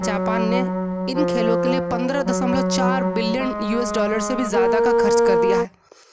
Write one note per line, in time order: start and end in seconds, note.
0.00 1.13 F#3
1.13 2.24 F3
2.24 3.38 F#3
3.38 4.51 G#3
4.52 5.65 A#3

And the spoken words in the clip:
जापान ने इन खेलों के लिए पंद्रह दशमलव चार बिलियन यूएस डॉलर से भी ज़्यादा का खर्च कर दिया है।